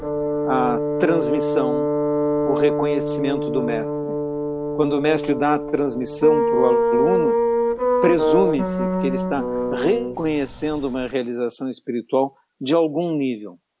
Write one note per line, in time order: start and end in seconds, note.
0.00 6.20 D3
6.20 7.76 A#3
7.77 8.16 B3
8.16 8.55 D#3
8.57 9.34 F#3
9.34 10.12 B2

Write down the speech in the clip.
a transmissão, o reconhecimento do mestre. Quando o mestre dá a transmissão para o aluno, presume-se que ele está reconhecendo uma realização espiritual de algum nível.